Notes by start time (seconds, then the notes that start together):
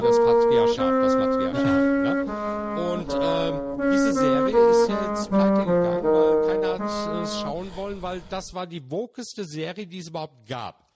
0.00 A#3
0.76 C4
1.51 C#4
2.26 G#3
3.06 C#3
3.77 C#4
4.14 C4
4.52 A#3
4.87 G#3
5.30 G3
5.65 F3
6.01 D#3
6.78 G#3